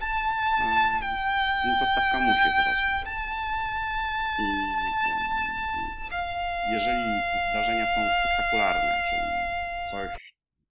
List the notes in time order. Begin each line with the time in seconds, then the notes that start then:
0.00 A5
1.01 G5
3.05 A5
6.11 F5